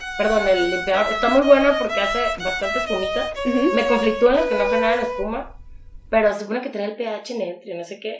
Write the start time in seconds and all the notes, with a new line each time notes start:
0.00 F#5
0.93 E5
1.41 D#5
1.89 E5
2.39 F#5
2.62 E5
2.86 D#5
3.34 C#5
4.33 B4